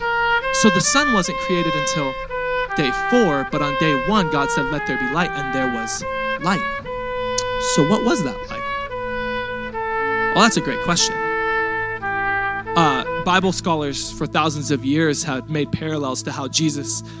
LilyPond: \new Staff \with { instrumentName = "oboe" } { \time 4/4 \tempo 4 = 145 ais'4 c''4 d''4 c''4~ | c''4. b'4 g'4.~ | g'8 c''4. ais'4. gis'8~ | gis'8 g'2 c''4 cis''8~ |
cis''8 b'2.~ b'8~ | b'8 cis''4 b'2 a'8~ | a'4. b'4 a'4.~ | a'4 g'4. a'4 b'8 | }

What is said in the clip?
so the sun wasn't created until day four, but on day one, God said, Let there be light, and there was light. So, what was that light? Well, that's a great question. Uh, Bible scholars for thousands of years have made parallels to how Jesus